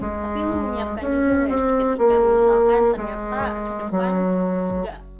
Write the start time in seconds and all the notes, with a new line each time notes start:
0.00 G#3
1.01 C#4
1.48 C4
1.98 A#3
2.97 G#3
3.91 F#3